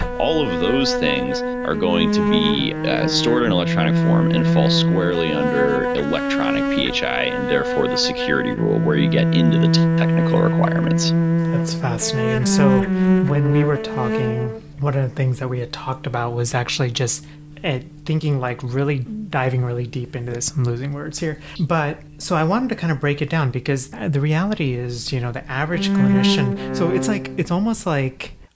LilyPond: \new Staff \with { instrumentName = "cello" } { \time 4/4 \tempo 4 = 70 b2 gis4 dis4 | e2 b4 cis'4 | b2 e2~ | e2 a8 g8 fis8 d8 |
a4 d2.~ | d1~ | d1~ | d2 g4 c4 | }